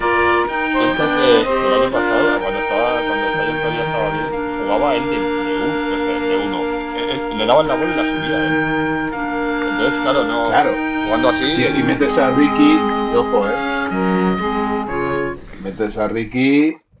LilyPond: <<
  \new Staff \with { instrumentName = "oboe" } { \time 4/4 \tempo 4 = 125 d''4 g''2 dis''4 | f''4 g''2.~ | g''4 f''2.~ | f''1 |
g''2. f''4~ | f''2 g''2~ | g''4 dis''2. | f''4 dis''2 cis''4 | }
  \new Staff \with { instrumentName = "saxophone" } { \time 4/4 ais'4. c''8 d''4 c''4 | ais'1~ | ais'1~ | ais'1~ |
ais'1~ | ais'1~ | ais'4 gis'2.~ | gis'4 ais'4 gis'2 | }
  \new Staff \with { instrumentName = "clarinet" } { \time 4/4 f'4 dis'4 d'4 g'4 | f'4 dis'2.~ | dis'4 d'2.~ | d'1 |
dis'2. d'4~ | d'2 dis'2 | cis'4 c'2. | cis'2 c'4 f'4 | }
  \new Staff \with { instrumentName = "cello" } { \time 4/4 ais4 dis'4 b4 c'4 | d'4 dis'2 dis4~ | dis4 ais2.~ | ais1 |
dis'4 dis2 ais4~ | ais2 dis'2 | dis4 gis2. | cis'4 fis4 gis4 cis4 | }
>>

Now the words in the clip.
Sí. Piensa que, que el año pasado, cuando estaba, cuando Sion todavía estaba bien, jugaba él de, de, un, o sea, de uno. Él- él- le daban la bola y la subía él. Entonces, claro, no. Claro. Jugando así. Y aquí metes a Ricky y ojo, ¿eh? Ya. Metes a Ricky